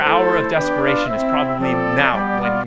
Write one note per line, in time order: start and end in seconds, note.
0.00 0.53 A3
0.00 0.55 E4
0.00 0.55 A4
0.00 0.53 C5
0.53 1.06 B3
0.53 1.08 D4
0.53 0.81 G4
0.53 1.05 D5
0.84 1.09 F4
1.05 1.58 C4
1.05 2.13 C4
1.05 1.61 E4
1.05 1.57 E5
1.58 2.10 F3
1.58 2.13 A4
1.58 2.64 D5
2.11 2.64 G3
2.11 2.64 B3
2.11 2.41 G4
2.42 2.64 F4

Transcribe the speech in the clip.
hour of desperation, is probably now when you